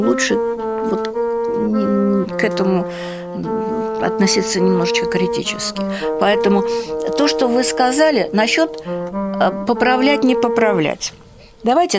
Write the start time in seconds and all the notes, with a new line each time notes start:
0.00 C4
0.28 A#3
0.55 A3
1.12 A#3
1.72 C4
2.27 F3
3.43 A3
4.56 A#3
5.44 G#3
5.74 G3
5.99 D#3
6.29 A#3
6.85 D#3
8.84 F3
9.11 G3
9.73 A3
10.25 A#3